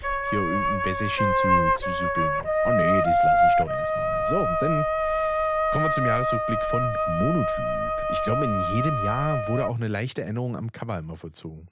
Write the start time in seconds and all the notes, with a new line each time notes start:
0.02 C#5
1.17 C5
1.81 C#5
2.44 D#5
3.04 F5
3.66 D#5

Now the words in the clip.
hier irgendein Wässerchen zu, zu süppeln. Oh nee, das lasse ich doch erstmal. So, dann Kommen wir zum Jahresrückblick von Monotyp. Ich glaube, in jedem Jahr wurde auch eine leichte Änderung am Cover immer vollzogen.